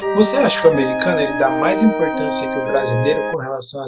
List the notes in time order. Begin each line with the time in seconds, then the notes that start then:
0.00 G3 G4 D#5 A#5
0.71 C4 D#4 G#5
1.26 D4
1.40 D#4 A#4 G5
2.11 C4 C5
2.63 G#3 G#5